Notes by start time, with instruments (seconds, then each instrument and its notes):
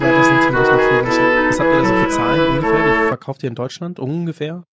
0.00 bassoon E3, clarinet E4, oboe G#4, flute B4
0.51 bassoon D#3, clarinet F#4, oboe F#4
0.77 oboe G#4
1.03 bassoon B2, clarinet E4, oboe A4
1.32 clarinet D#4
1.56 bassoon E3, clarinet E4, oboe G#4
1.81 bassoon F#3, oboe A4
2.09 bassoon G#3, oboe B4
2.34 bassoon E3
2.61 bassoon A3, oboe A4, flute C#5